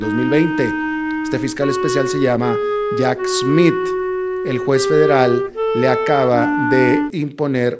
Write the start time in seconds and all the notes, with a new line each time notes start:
0.00 D#4
1.58 F#4
2.38 G#4
3.14 F#4
4.70 G4
5.54 A4
6.31 D4